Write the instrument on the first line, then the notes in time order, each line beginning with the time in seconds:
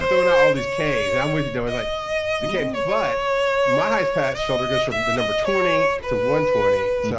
violin
0.00 C5
0.55 C#5
1.67 D#5
2.73 C#5
4.34 D#5
4.91 E5
5.17 D#5
5.44 C#5
6.02 B4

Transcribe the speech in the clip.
I'm throwing out all these Ks, and I'm with you. Though it's like the K, but my high pass filter goes from the number 20 to 120. So Mhm.